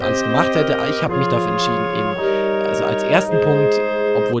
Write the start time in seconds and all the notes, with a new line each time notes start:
0.00 C4 G4 C5 D#5
0.53 A#4
1.07 F3 F4 G#4 C#5
2.16 G3 D#4 A#4
3.27 G#3 G#4 C5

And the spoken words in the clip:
alles gemacht hätte. Ich habe mich dafür entschieden, eben, also als ersten Punkt, obwohl